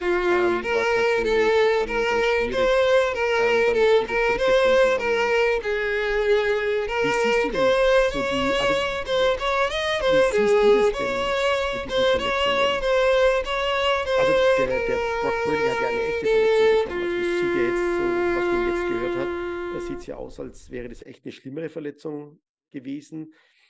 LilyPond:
\new Staff \with { instrumentName = "violin" } { \time 4/4 \tempo 4 = 96 f'4 ais'4 a'4 ais'4 | c''4 ais'4 a'8 ais'8 c''4 | ais'4 gis'2 ais'4 | c''4 cis''4. c''8 cis''8 dis''8 |
c''8 gis'4 cis''4. c''8 cis''8~ | cis''8 c''4 cis''4 c''4 ais'8~ | ais'2 a'4 f'4~ | f'1 | }